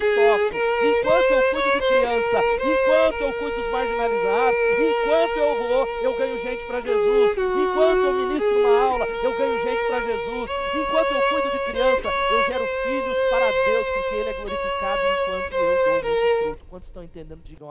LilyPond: \new Staff \with { instrumentName = "violin" } { \time 4/4 \tempo 4 = 116 gis'4 ais'4 c''4 cis''8 c''8 | ais'4 c''4 ais'2~ | ais'1~ | ais'4~ ais'16 gis'4 fis'4.~ fis'16~ |
fis'16 gis'4 ais'2~ ais'8.~ | ais'16 cis''2~ cis''8 c''8 cis''8.~ | cis''16 c''2.~ c''8. | cis''2 c''4 ais'4 | }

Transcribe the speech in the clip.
toco, enquanto eu cuido de criança, enquanto eu cuido dos marginalizados, enquanto eu vou, eu ganho gente para Jesus. Enquanto eu ministro uma aula, eu ganho gente para Jesus. Enquanto eu cuido de criança, eu gero filhos para Deus, porque Ele é glorificado enquanto eu dou muito fruto. Quantos estão entendendo? Digam